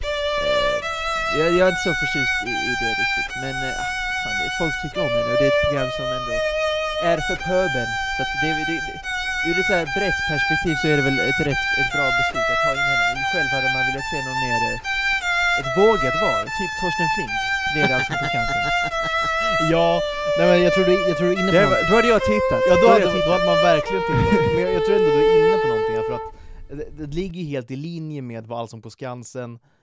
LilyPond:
\new Staff \with { instrumentName = "violin" } { \time 4/4 \tempo 4 = 73 d''4 e''4 fis''4 g''4 | fis''2 d''4 dis''4~ | dis''8. fis''16 g''2 fis''4 | g''4 fis''4 g''8 f''8 e''8 f''8 |
g''4 a''4 g''8 f''8 e''4 | a''4 g''4 f''4 e''4 | d''2 e''4 c''4 | d''4 ais'4 a'2 | }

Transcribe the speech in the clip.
Eh, jag, jag är inte så förtjust i, i det riktigt, men eh, ah, fan, det, folk tycker om henne och det är ett program som ändå är för pöben. Så att det, det, det, ur ett så här brett perspektiv så är det väl ett, rätt, ett bra beslut att ta in henne, men själv hade man velat se någon mer eh, ett vågat val, typ Torsten Flink, leder alltså på Skansen. ja, nej men jag tror du, jag tror du är inne på Det någonting. då hade jag tittat. Ja, då, hade hade, jag då tittat. hade man verkligen tittat. Men jag, jag tror ändå du är inne på någonting här, för att det, det ligger ju helt i linje med vad Allsång på Skansen